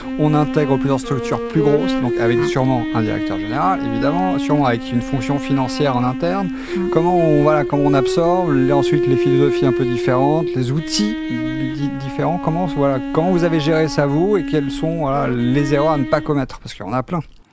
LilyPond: \new Staff \with { instrumentName = "viola" } { \time 4/4 \tempo 4 = 117 c'2 ais4 gis8 c'8 | f'4 dis'2 cis'4~ | cis'4 c'2.~ | c'4 f'2 fis'4 |
f'1~ | f'4 dis'2 cis'4~ | cis'1~ | cis'4. ais8 dis'2 | }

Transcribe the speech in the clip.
On intègre plusieurs structures plus grosses, donc avec mm. sûrement un directeur général, évidemment, sûrement avec une fonction financière en interne. Mm. Comment on voilà comment on absorbe ensuite les philosophies un peu différentes, les outils différents? Comment voilà comment vous avez géré ça vous et quelles sont voilà, les erreurs à ne pas commettre? Parce qu'il y en a plein.